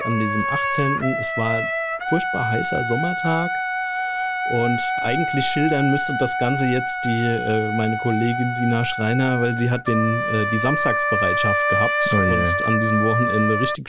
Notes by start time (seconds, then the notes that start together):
0.00 C#5
1.01 E5
2.00 F#5
9.85 D5